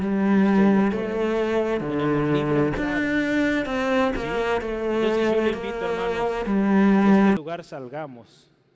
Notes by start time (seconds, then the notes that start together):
0.00 G3
0.91 A3
1.80 D3
2.77 D4
3.65 C4
4.16 A#3
4.61 A3
5.53 A#3
6.45 G3